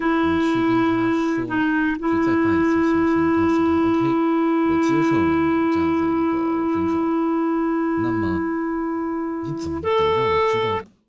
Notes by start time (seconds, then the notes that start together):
0.00 E4
1.47 D#4
1.99 E4
9.83 A4